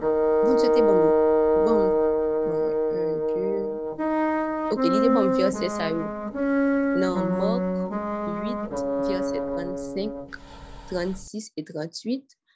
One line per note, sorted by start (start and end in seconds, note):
0.00 3.95 D#3
3.97 4.75 D#4
4.75 5.52 C4
5.52 6.31 G#3
6.32 7.11 C#4
7.14 7.89 F#3
7.89 8.68 G#3
8.69 10.27 C#3